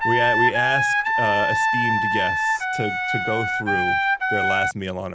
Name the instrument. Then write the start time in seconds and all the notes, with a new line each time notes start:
trumpet
0.00 A5
0.53 G#5
1.04 A5
2.59 F#5
3.65 G5
4.20 F#5